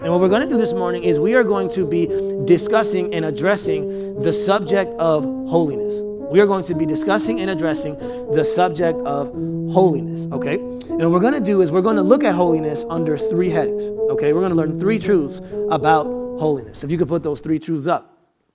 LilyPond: \new Staff \with { instrumentName = "tuba" } { \time 4/4 \tempo 4 = 116 cis'8 c'8 ais4 a4 ais8 gis8 | g4 gis2 g4 | gis4 ais4 c'4 gis4 | cis'4 dis'4 e'8 dis'8 cis'8 b8 |
a4 b4 e2 | b4 e'4 cis'4 d'4 | ais4 b8 a8 gis4 a4 | e4 fis4 gis8 a8 b4 | }